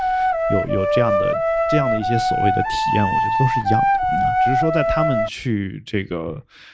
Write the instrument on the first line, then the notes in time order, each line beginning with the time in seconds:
flute
0.00 F#5
0.32 E5
0.67 D5
1.32 E5
1.99 F#5
2.63 A5
3.64 G5
3.97 F#5
4.62 E5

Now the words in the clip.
有有这样的这样的一些所谓的体验，我觉得都是一样的啊，只是说在他们去这个